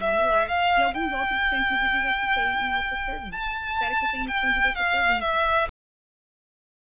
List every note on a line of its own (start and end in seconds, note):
0.00 0.48 E5
0.48 0.94 F5
0.94 3.31 G5
3.31 4.26 A5
4.27 4.75 G5
4.75 5.20 F5
5.20 5.68 E5